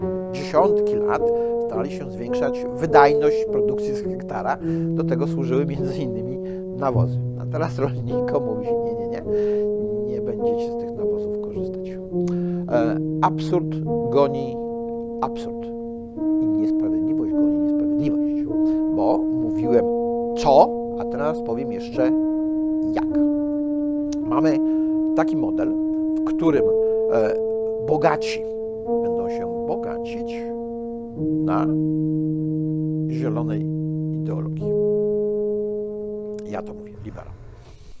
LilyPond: \new Staff \with { instrumentName = "tuba" } { \time 4/4 \tempo 4 = 52 fis8 gis8 ais8 fis8 b8 a8 gis8 fis8 | e4 fis4 b,4 b8 ais8 | gis4 ais8 gis8 fis8 f8 dis4 | ais2 dis'4 d'4 |
dis'4 ais2 dis'4 | d'4 dis'2 a4~ | a4 ais2 dis4~ | dis2 gis2 | }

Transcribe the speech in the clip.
dziesiątki lat starali się zwiększać wydajność produkcji z hektara. Do tego służyły między innymi nawozy. A teraz rolnikom mówi się, nie, nie, nie, nie będziecie z tych nawozów korzystać. E, absurd goni absurd. I niesprawiedliwość goni niesprawiedliwość. Bo mówiłem co, a teraz powiem jeszcze jak. Mamy taki model, w którym e, bogaci będą się bogacić na zielonej ideologii. Ja to mówię, liberał.